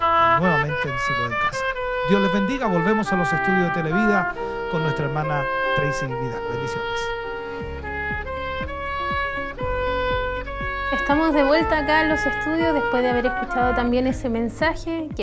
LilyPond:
\new Staff \with { instrumentName = "oboe" } { \time 4/4 \tempo 4 = 138 e'4 a'8 b'8 cis''4 d''8 c''8 | b'2 a'4 g'4~ | g'4 f'4 ais'2 | c''2 ais'2~ |
ais'2 gis'4 c''4 | cis''2 b'2 | cis''2 b'8 a'8 gis'4~ | gis'4 ais'4 gis'8 fis'8 f'4 | }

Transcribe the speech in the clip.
eh, nuevamente en Siloé en casa. Dios les bendiga, volvemos a los estudios de Televida con nuestra hermana Tracy Vidal. Bendiciones. Estamos de vuelta acá en los estudios después de haber escuchado también ese mensaje que